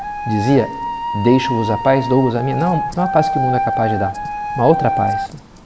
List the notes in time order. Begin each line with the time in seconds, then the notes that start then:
0.00 G#5
0.56 A#5
2.34 G#5
2.96 G5
4.11 G#5
4.70 G5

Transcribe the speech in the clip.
dizia: Deixo-vos a paz, dou-vos a minha. Não, não a paz que o mundo é capaz de dar, uma outra paz,